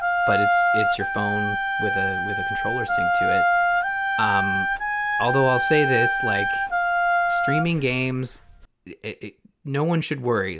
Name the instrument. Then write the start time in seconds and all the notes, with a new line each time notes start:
clarinet
0.00 F5
0.98 G5
2.87 F5
3.82 G5
4.78 G#5
5.26 G5
6.69 F5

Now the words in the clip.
but it's it's your phone with a with a controller sync to it. Um, although I'll say this, like streaming games, it, it, no one should worry.